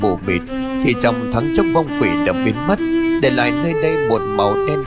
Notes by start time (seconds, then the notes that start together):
0.00 D4
0.23 B3
0.47 C4
0.91 B3
1.39 E4
1.88 D4
2.30 C4
2.54 D4
2.78 E4
3.22 D4
3.69 A4
4.15 G4